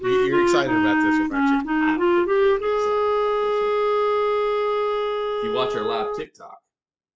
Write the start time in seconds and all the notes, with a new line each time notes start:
0.00 F#4
0.29 F4
0.64 D#4
1.29 C#4
1.64 D#4
1.97 F4
2.26 G4
2.60 G#4